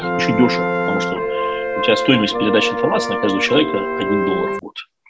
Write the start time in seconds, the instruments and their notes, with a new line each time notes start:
0.00 tuba F3, trombone C4, horn A4, trumpet F5
1.14 tuba A3, trombone F4, trumpet C5, horn C5
2.30 tuba A#3, horn A#4, trumpet D5
3.46 trombone E4, horn G4, trumpet C5
4.03 tuba G3